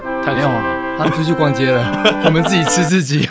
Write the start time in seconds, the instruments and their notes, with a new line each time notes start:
0.00 bassoon C3, clarinet E4, oboe G4, flute C5
1.23 bassoon C4, oboe C5, flute G5
1.79 bassoon G3, clarinet D4
2.09 oboe B4
2.34 bassoon A3, clarinet C4, oboe A4, flute F5
2.64 bassoon B3, clarinet D4